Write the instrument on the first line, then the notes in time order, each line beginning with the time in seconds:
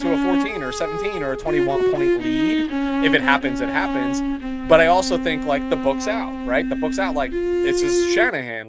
viola
0.00 C#4
0.47 G#4
1.46 F4
1.69 F#4
1.96 F4
2.19 D#4
2.69 C#4
3.19 C4
3.41 C#4
4.40 C4
7.32 F4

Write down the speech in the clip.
to a 14 or 17 or a 21 point lead. If it happens, it happens. But I also think like the book's out, right? The book's out. Like this is Shanahan.